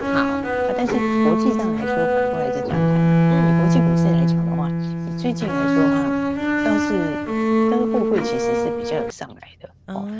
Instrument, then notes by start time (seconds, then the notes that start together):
double bass
0.00 C#4
0.43 B3
0.90 A3
1.79 B3
2.71 E3
5.47 C#4
6.36 D4
7.26 A3
8.19 A#3